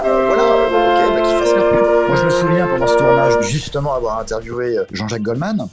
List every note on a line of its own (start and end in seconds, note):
0.00 0.34 C4
0.00 0.69 G4
0.00 1.74 C5
0.00 0.70 E5
0.34 0.69 A#3
0.69 1.39 A3
0.69 3.49 F4
0.69 1.06 F5
1.07 1.39 E5
1.39 2.09 A#3
1.39 2.09 D5
1.74 2.44 A#4
2.09 2.79 F3
2.09 2.80 C5
2.45 2.79 A4
2.79 3.51 A#3
2.79 3.49 A#4
2.79 3.49 D5